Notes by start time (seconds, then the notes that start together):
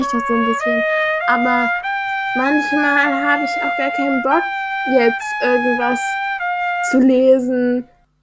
0.00 C#5
0.60 D#5
1.20 F5
1.83 G5
2.44 G#5
3.04 F5
4.29 G5
5.19 G#5
5.79 G5
6.39 F5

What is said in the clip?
ich das so ein bisschen aber manchmal habe ich auch gar keinen Bock, jetzt irgendwas zu lesen,